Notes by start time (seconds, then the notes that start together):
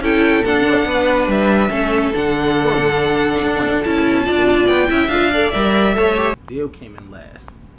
0.00 C#4 E4 A4 G5
0.44 D4 F#5
0.85 B3 B4
1.27 G3 E5
1.69 A3 C#4 A4
2.13 D3 D4 F#5
3.42 D4
3.83 C#4 E4 A5
4.24 D4 F4 D5
4.67 B3 G5
4.87 C#4 E4 E5
5.07 D4 F4 F5
5.31 A4 D5
5.50 G3 A#4 E5
5.93 A3 A4 C#5
6.16 G4